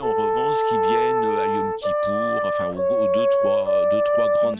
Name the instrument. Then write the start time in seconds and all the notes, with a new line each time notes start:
horn
0.01 A4
1.82 D5
2.75 C#5
3.65 D5